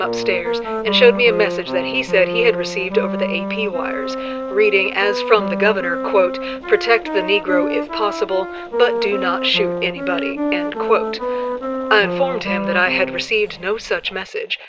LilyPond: \new Staff \with { instrumentName = "bassoon" } { \time 4/4 \tempo 4 = 145 ais,4 ais8 a8 g4 f4 | c4 f2 g4~ | g4 c'2. | b4 g4 c'2 |
f'4 dis'4 d'4 e'4 | f'4 ais4 c'4 f4 | cis'4 d'4 a4 b4 | c'4 f4 g4 c4 | }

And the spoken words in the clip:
upstairs and showed me a message that he said he had received over the AP wires, reading as from the governor, quote, "Protect the Negro if possible, but do not shoot anybody." End quote. I informed him that I had received no such message.